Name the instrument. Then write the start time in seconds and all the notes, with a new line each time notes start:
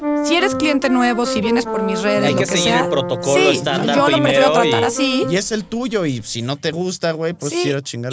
bassoon
0.00 D4
0.37 C4
0.81 F4
1.23 C4
1.41 A#3
1.64 A3
2.04 C4
2.47 F3
3.65 F4
3.93 E4
4.12 D4
4.34 C4
4.52 A#3
4.94 C4